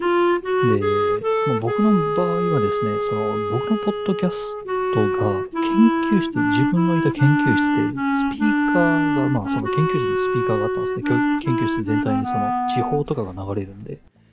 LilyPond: \new Staff \with { instrumentName = "clarinet" } { \time 4/4 \tempo 4 = 147 f'4 fis'4 gis'4 a'4 | gis'1~ | gis'2.~ gis'8 fis'8~ | fis'4. e'2 d'8~ |
d'8 e'4 d'2 cis'8~ | cis'8 d'2~ d'8 cis'8 fis'8~ | fis'2. d'4 | e'4 d'8 c'8 b2 | }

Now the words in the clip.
で、まあ、僕の場合はですね、その僕のポッドキャストが研究室、自分のいた研究室でスピーカーが、まあその研究室のスピーカーがあったんですね。研究室全体にその地方とかが流れるんで、